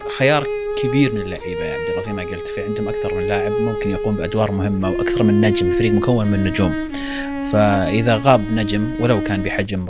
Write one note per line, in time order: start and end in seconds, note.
0.00 1.38 G#4
1.39 2.05 A#4
2.05 4.81 G#4
4.82 6.19 F4
6.23 6.89 D#4
6.89 8.27 C#4
8.28 9.65 D#4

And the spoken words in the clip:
خيار كبير من اللعيبة يا عبد الله زي ما قلت في عندهم أكثر من لاعب ممكن يقوم بأدوار مهمة وأكثر من نجم الفريق مكون من نجوم. فإذا غاب نجم ولو كان بحجم